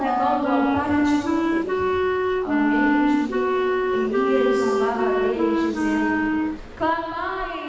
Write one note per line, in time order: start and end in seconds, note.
0.00 0.41 B3
0.41 0.82 C#4
0.86 1.23 D4
1.23 1.64 E4
1.66 2.45 F#4
2.45 3.27 D4
3.28 4.10 F#4
4.10 4.92 G4
4.94 5.35 F#4
5.35 5.72 E4
5.72 6.54 D#4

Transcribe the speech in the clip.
redor do altar que tinham feito. Ao meio-dia, Elias zombava deles, dizendo: Clamai